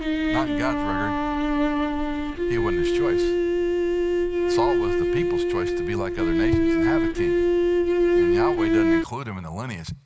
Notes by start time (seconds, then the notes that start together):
0.00 D#4
0.45 D4
2.37 F4
6.18 E4
7.16 F4
8.57 E4